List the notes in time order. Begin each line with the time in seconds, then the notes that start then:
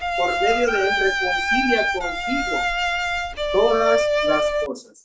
0.00 F5
0.67 G5
2.00 F5
3.36 D5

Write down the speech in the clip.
por medio de él reconcilia consigo todas las cosas,